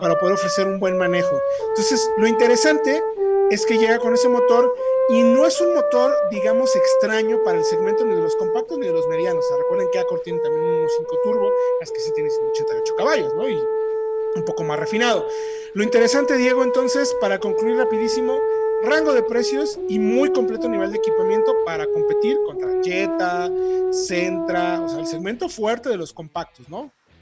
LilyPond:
\new Staff \with { instrumentName = "horn" } { \time 4/4 \tempo 4 = 76 d''4 cis''4 a'2 | g'8 a'8 b'4 c''4 d''4 | c''4 a'2 b'4~ | b'4 ais'4 b'4 a'4~ |
a'1 | b'2 a'2~ | a'8 gis'8 fis'4 e'8 a'4 gis'8~ | gis'8 fis'8 e'8 fis'4 e'4. | }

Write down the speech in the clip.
para poder ofrecer un buen manejo. Entonces, lo interesante es que llega con ese motor y no es un motor, digamos, extraño para el segmento ni de los compactos ni de los medianos. O sea, recuerden que Accord tiene también unos 5 turbo, las que sí tiene 188 caballos, ¿no? Y un poco más refinado. Lo interesante, Diego, entonces, para concluir rapidísimo, rango de precios y muy completo nivel de equipamiento para competir contra Jetta, Centra, o sea, el segmento fuerte de los compactos, ¿no?